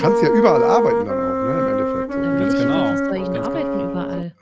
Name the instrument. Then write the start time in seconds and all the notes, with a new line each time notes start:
bassoon
0.00 A#3
1.07 C4
2.08 C#4
3.15 C#3